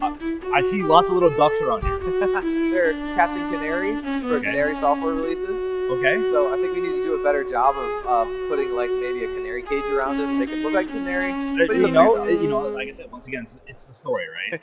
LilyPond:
\new Staff \with { instrumentName = "viola" } { \time 4/4 \tempo 4 = 149 d'8 e'8 fis'4 g'4 a'4~ | a'8 g'8 fis'4 e'4 d'4~ | d'2 cis'8 b8 cis'4~ | cis'4 fis'2.~ |
fis'2. gis'4 | fis'1 | gis'4 cis'4 dis'4 cis'4~ | cis'4 c'4 gis2 | }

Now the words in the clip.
I see lots of little ducks around here. They're Captain Canary for Okay. Canary software releases. Okay. So I think we need to do a better job of, of putting like maybe a canary cage around him to make him look like a canary. Uh, But you know, like uh, you know, like I said, once again, it's, it's the story, right?